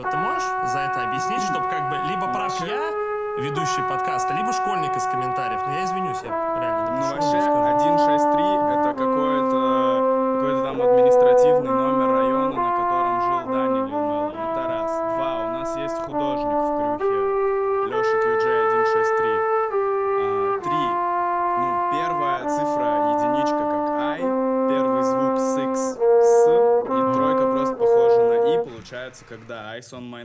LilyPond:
\new Staff \with { instrumentName = "trombone" } { \time 4/4 \tempo 4 = 67 fis'2. gis'4 | fis'2. e'4 | d'2 c'2 | b4 c'4 f'4 c'8 d'8 |
e'2 d'4 g'4 | a'2 g'4 f'4~ | f'4 d'2 c'4~ | c'4 ais4 c'4 ais4 | }